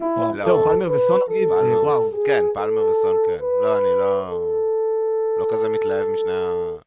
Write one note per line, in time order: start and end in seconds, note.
0.00 0.41 E4
0.43 0.85 A4
0.86 1.27 B4
1.27 2.12 A4
2.12 2.55 G#4
2.56 3.39 A4
3.39 4.24 B4
4.28 6.81 A4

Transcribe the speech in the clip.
וואו. לא. זהו, פלמר וסון נגיד, פלמר וואו. כן, פלמר וסון כן. לא, אני לא... לא כזה מתלהב משני ה...